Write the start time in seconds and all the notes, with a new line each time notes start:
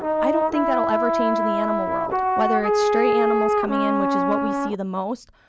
0.00 D#4
0.52 E4
2.11 F#4
2.63 G#4
3.67 C#4